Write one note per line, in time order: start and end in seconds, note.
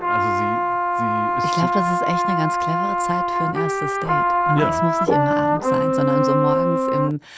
0.00 3.55 F4
3.55 4.05 G4
4.08 4.57 F4
4.57 5.08 E4
5.09 5.60 D4
5.62 7.11 C4